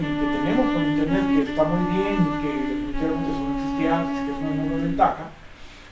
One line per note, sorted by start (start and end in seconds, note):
0.00 1.07 D4
1.07 1.43 C#4
1.46 2.92 D4
2.92 5.11 C#4